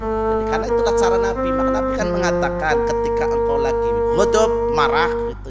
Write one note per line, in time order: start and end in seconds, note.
0.00 0.65 A3
0.67 1.34 A#3
1.34 1.98 C4
1.98 2.65 F3
2.68 5.32 A#3